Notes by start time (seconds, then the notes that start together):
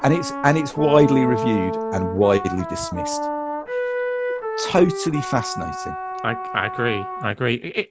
0.00 C#4
0.74 A3
2.21 F#4
2.57 E4
2.93 D4
3.66 B4
4.41 A4
4.73 G4
5.13 F#4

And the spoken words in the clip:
And it's and it's widely reviewed and widely dismissed totally fascinating. I, I agree. I agree.